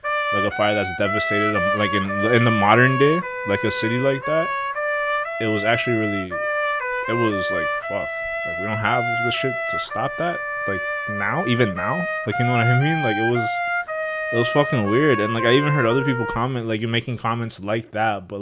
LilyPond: \new Staff \with { instrumentName = "trumpet" } { \time 4/4 \tempo 4 = 117 d''4 fis''4 e''4 d''8 cis''8 | d''4~ d''16 cis''4 b'4.~ b'16~ | b'16 cis''4 d''4 e''4.~ e''16~ | e''16 d''4 b'8 c''8 d''4 e''8.~ |
e''4~ e''16 f''4 e''4 d''8.~ | d''2. dis''4 | f''4 g''4 f''4 dis''4~ | dis''4 cis''4 c''4 ais'4 | }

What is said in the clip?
like a fire that's devastated um, like in in the modern day, like a city like that it was actually really it was like fuck like we don't have the shit to stop that like now even now like you know what i mean like it was it was fucking weird. And like i even heard other people comment like you're making comments like that but